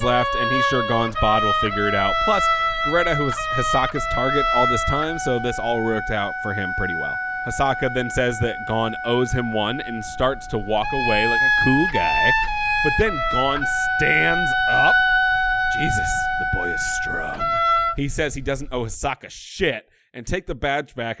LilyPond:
\new Staff \with { instrumentName = "oboe" } { \time 4/4 \tempo 4 = 107 cis''2 dis''4 e''4~ | e''2 dis''4 e''4~ | e''4 fis''2.~ | fis''1~ |
fis''2.~ fis''16 gis''8.~ | gis''4~ gis''16 a''4 gis''4 e''8.~ | e''16 fis''2.~ fis''8.~ | fis''2. e''4 | }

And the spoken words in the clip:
left, and he's sure Gon's bod will figure it out. Plus, Garetta, who was Hisaka's target all this time, so this all worked out for him pretty well. Hisaka then says that Gon owes him one and starts to walk away like a cool guy. But then Gon stands up. Jesus, the boy is strong. He says he doesn't owe Hisaka shit and take the badge back.